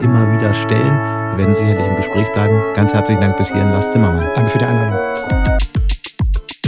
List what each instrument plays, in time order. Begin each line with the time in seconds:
0.00 tuba A2, trombone C#4, horn E4, trumpet A4
1.41 tuba A3, horn A4, trumpet E5
1.73 tuba B3, trombone D4
2.06 tuba C#4
2.12 trombone E4
2.45 tuba A3, trombone C#4
2.77 tuba D4, trombone D4, trumpet F#5
3.13 tuba C#4
3.48 tuba C4, trombone D#4, horn G#4
4.16 trombone E4, trumpet G#5
4.23 tuba C#4
4.90 tuba A#3, horn C#5, trumpet F#5
5.25 tuba C4, trombone D#4, horn D#5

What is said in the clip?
immer wieder stellen. Wir werden sicherlich im Gespräch bleiben. Ganz herzlichen Dank bis hierhin, Lars Zimmermann. Danke für die Einladung.